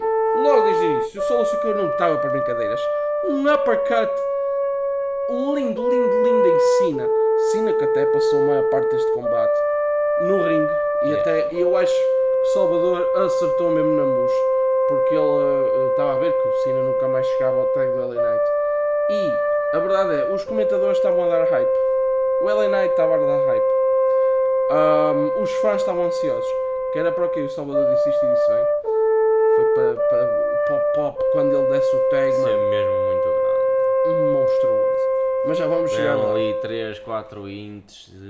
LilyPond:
\new Staff \with { instrumentName = "horn" } { \time 4/4 \tempo 4 = 52 a'4 d''2 cis''4~ | cis''4 b'4 a'2 | d''2 c''2~ | c''2.~ c''8. d''16~ |
d''4.~ d''16 c''2~ c''16~ | c''1 | d''4 a'4 d''4 c''4~ | c''1 | }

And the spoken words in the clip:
Logo desde o início, o Solo Sikoa não estava para brincadeiras. Um uppercut lindo, lindo, lindo em Cena. Cena que até passou a maior parte deste combate no ringue e Yeah. até e eu acho que Salvador acertou mesmo na mus porque ele uh, estava a ver que o Cena nunca mais chegava ao tag do LA Knight e a verdade é os comentadores estavam a dar hype o LA Knight estava a dar hype Um, os fãs estavam ansiosos que era para o que o Salvador disse isto e disse bem foi para, para o pop pop quando ele desse o tag Isso é mesmo muito grande. monstruoso mas já vamos chegar lá ali 3, 4 ints,